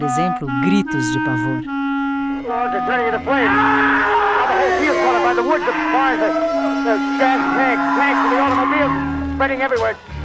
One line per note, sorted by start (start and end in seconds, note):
0.00 0.39 B3
0.44 0.84 C#4
0.84 1.63 D#4
1.63 2.44 C#4
2.44 3.23 B3
3.23 4.04 C#4
4.04 4.44 G#4
4.48 4.84 F#4
4.84 5.65 F4
5.69 6.50 D#4
6.50 9.70 C#4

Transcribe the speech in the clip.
exemplo, gritos de pavor. Lord,